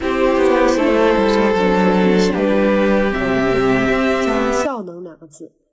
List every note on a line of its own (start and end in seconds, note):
0.00 0.37 C4
0.00 1.54 E4
0.00 0.76 G4
0.00 2.35 C5
0.37 0.76 B3
0.76 1.15 A3
0.76 2.32 A4
1.17 1.54 G3
1.54 2.32 F#3
1.54 3.09 D4
2.32 3.14 G3
2.32 4.66 G4
2.32 3.13 B4
3.09 3.88 C3
3.09 4.65 C4
3.09 4.66 E5
3.88 4.27 C4
4.28 4.66 B3